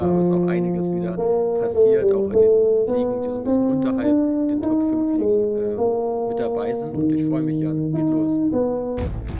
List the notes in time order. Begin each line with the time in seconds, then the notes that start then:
0.00 F3
1.17 A#3
1.74 A3
2.01 G3
2.33 A3
2.87 B3
3.45 C4
4.02 D4
4.62 D#4
5.18 G#3
5.77 A#3
6.93 D#3
7.93 D#4
8.52 B3